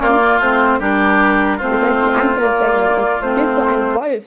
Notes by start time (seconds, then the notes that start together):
0.00 A#3 F4 D5
0.39 A3 C4 C5
0.79 G3 D4 G4 A#4
1.57 A3 C4 F4 C5
2.38 A#3 D5
3.21 A3 C4 C5